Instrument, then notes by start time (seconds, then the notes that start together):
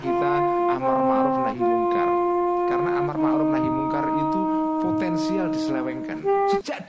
saxophone
0.00 F4
0.76 C4
1.55 F4
3.09 D#4
6.21 G4